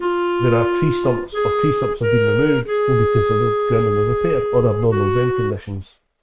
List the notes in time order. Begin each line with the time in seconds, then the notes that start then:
0.00 F4
1.32 G#4
2.00 A#4
2.65 G#4
4.88 F#4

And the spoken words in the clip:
there are tree stumps or tree stumps have been removed will be considered ground under repair or abnormal ground conditions.